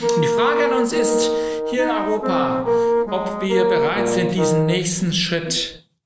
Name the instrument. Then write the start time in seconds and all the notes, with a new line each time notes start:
bassoon
0.00 A#3
0.90 D#3
1.76 D#4
2.21 C4
2.64 A#3
3.05 G#3
3.48 A#3
3.92 A#2
4.35 D#3